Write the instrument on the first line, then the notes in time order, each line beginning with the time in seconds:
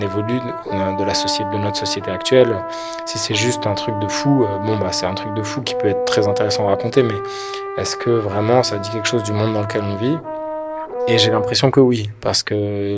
trombone
0.00 E4
0.68 D4
1.99 E4
3.32 D4
5.63 B3
6.93 G4
8.27 E4
10.23 D#4
10.91 B3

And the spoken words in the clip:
évolue, de la société, de notre société actuelle? Si c'est juste un truc de fou, bon bah c'est un truc de fou qui peut être très intéressant à raconter, mais est-ce que vraiment ça dit quelque chose du monde dans lequel on vit? Et j'ai l'impression que oui, parce que